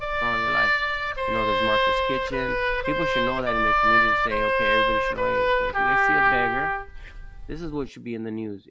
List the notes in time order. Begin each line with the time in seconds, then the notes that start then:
0.00 D5
1.16 C5
2.31 B4
2.84 C5
3.45 D5
4.30 C5
5.16 B4
5.73 G4